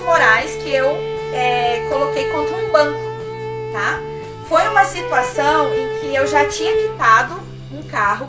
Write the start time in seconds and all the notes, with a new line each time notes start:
0.00 B4
0.42 A4
4.51 C#5
4.96 B4
5.33 A4
6.18 G#4
6.57 A4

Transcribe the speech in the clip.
morais que eu é, coloquei contra um banco, tá? Foi uma situação em que eu já tinha quitado um carro